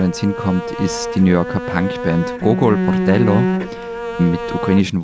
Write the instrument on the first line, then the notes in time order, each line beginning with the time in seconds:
cello
0.00 A#3
1.19 B3
2.40 F#3
3.63 A#3